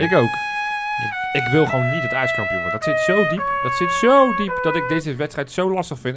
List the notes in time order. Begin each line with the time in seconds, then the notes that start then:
0.00 G#5
1.12 F#5
1.68 E5
2.81 D#5
3.37 C#5
4.47 B4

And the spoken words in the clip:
Ik ook. Ik- Ik wil gewoon niet dat Ajax kampioen wordt. Dat zit zo diep. Dat zit zo diep dat ik deze wedstrijd zo lastig vind.